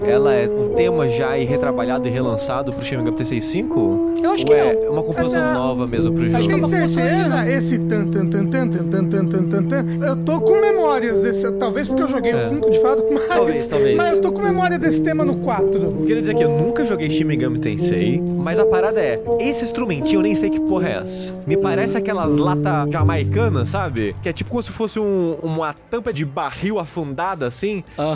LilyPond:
\new Staff \with { instrumentName = "tuba" } { \time 4/4 \tempo 4 = 81 gis4 ais4 b4 cis'4 | dis'4 e'4 a4 b4 | e1~ | e2 a4 g4 |
c'8 ais8 a4 ais8 gis8 g8 f8 | dis8 f8 g8 dis8 ais4 dis4 | f4 a4 ais4 dis'4 | fis4 g4 d4 g,4 | }